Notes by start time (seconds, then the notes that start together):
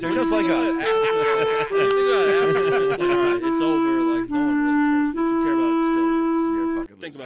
0.00 E4
0.82 A4
1.70 G4
2.97 F4
3.39 E4
4.28 D4
5.13 E4